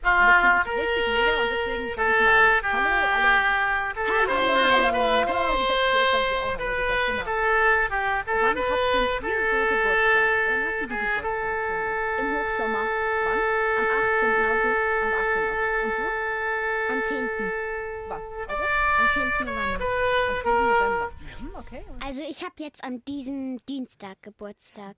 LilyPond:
\new Staff \with { instrumentName = "oboe" } { \time 4/4 \tempo 4 = 91 f'4 ais'2 a'4 | g'2 a'8 c''4 b'8 | c''2 b'4 a'4 | g'8 a'8 b'4 a'2~ |
a'8 gis'8 a'2.~ | a'1~ | a'1 | d''4. cis''8 b'4 ais'4 | }